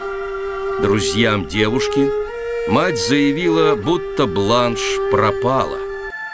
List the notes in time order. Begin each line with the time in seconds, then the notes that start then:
0.00 G4
1.53 G#4
2.28 A#4
3.41 G#4
3.83 G4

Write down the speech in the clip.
Друзьям девушки мать заявила, будто Бланш пропала.